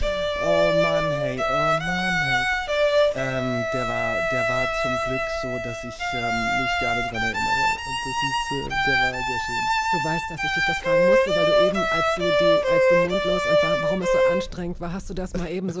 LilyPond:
\new Staff \with { instrumentName = "violin" } { \time 4/4 \tempo 4 = 133 d''2. e''4 | fis''2 d''4 e''4~ | e''1~ | e''4~ e''16 f''2~ f''8 g''16~ |
g''16 a''4 ais''2 g''8.~ | g''16 a''2~ a''8. g''4 | c''4 d''4 e''4 d''4 | c''4 d''2 c''4 | }